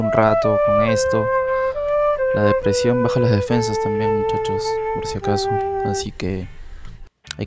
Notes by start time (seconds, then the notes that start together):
0.00 E5
0.43 D5
0.86 C5
1.73 D5
2.17 C5
2.61 B4
3.48 A4
5.20 G4